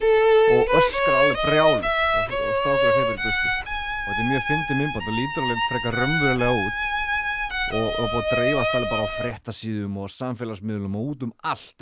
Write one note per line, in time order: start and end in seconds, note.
0.00 0.66 A4
0.66 0.89 B4
0.92 1.34 C#5
1.34 1.80 D#5
1.82 2.28 E5
2.30 3.17 C#5
3.17 3.62 F#5
3.65 4.99 G#5
4.99 5.90 A#5
5.92 6.37 F#5
6.39 7.50 G#5
7.50 7.70 F#5
7.70 9.30 D#5